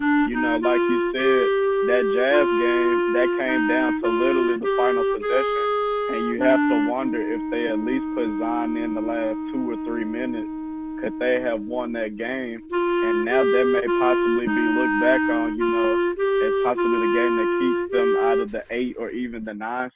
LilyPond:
\new Staff \with { instrumentName = "clarinet" } { \time 4/4 \tempo 4 = 104 d'8 dis'8 f'4 g'2 | f'2 dis'4 f'4 | g'4 gis'2 d'4 | dis'1~ |
dis'1~ | dis'2 f'4 g'4 | f'4 dis'2 f'4 | g'4 f'2 g'4 | }